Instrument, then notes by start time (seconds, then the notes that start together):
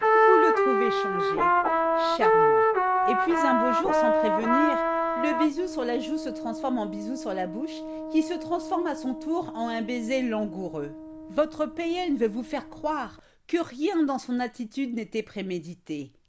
trombone
0.01 A4
0.55 G4
1.39 F4
1.65 E4
2.20 A4
2.74 F#4
3.30 E4
3.87 D#4
4.42 E4
5.49 D#4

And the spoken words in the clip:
Vous le trouvez changé, charmant. Et puis un beau jour, sans prévenir, le bisou sur la joue se transforme en bisou sur la bouche, qui se transforme à son tour en un baiser langoureux. Votre PN veut vous faire croire que rien dans son attitude n'était prémédité.